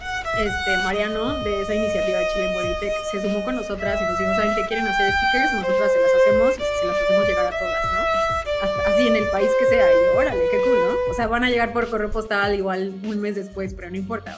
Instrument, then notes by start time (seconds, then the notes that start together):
violin
0.00 F#5
0.24 E5
0.45 F#5
0.93 D#5
3.79 E5
4.70 G5
5.62 C5
6.59 D5
7.51 E5
8.45 D5
9.38 C5
10.30 B4